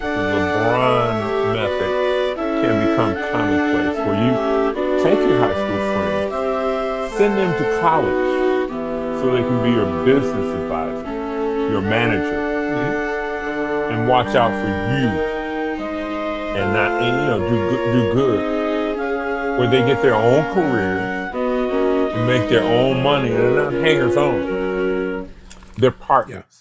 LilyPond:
<<
  \new Staff \with { instrumentName = "clarinet" } { \time 4/4 \tempo 4 = 76 fis''4 e''4 d''4 e''4 | fis''4 e''4 d''2 | e''4 fis''2 e''4~ | e''2. fis''4~ |
fis''2 g''2 | dis''4 f''4 cis''4 dis''4 | f''2 fis''4 dis''4~ | dis''4 cis''8 b'8 ais'8 b'8 ais'4 | }
  \new Staff \with { instrumentName = "viola" } { \time 4/4 d''4 cis''4 b'4 a'4~ | a'4. g'8 fis'4 b'4 | c''2 fis'4 g'4~ | g'2 a'2~ |
a'2 ais'2 | c''2 ais'4 gis'4~ | gis'4 ais'2 fis'4 | b'8 ais'8 gis'8 fis'8 f'4 fis'4 | }
  \new Staff \with { instrumentName = "viola" } { \time 4/4 a'4. g'8 fis'4 e'4 | d'4 cis'4 d'4 g'4~ | g'4 a'4 dis'4 b4~ | b2 cis'4 d'4~ |
d'2. dis'4~ | dis'4 f'2 dis'4 | cis'2. b8 cis'8 | dis'4 gis4 cis'2 | }
  \new Staff \with { instrumentName = "bassoon" } { \time 4/4 d'4 a4 b4 cis'4 | d'4 a4 b8 a8 g4 | c'4 a4 b4 e4~ | e2 a4 d'4~ |
d'4 d4 g4 dis4 | gis4 a4 ais4 c'4 | cis'4 ais4 fis4 b8 ais8 | gis8 fis8 f8 dis8 cis4 fis4 | }
>>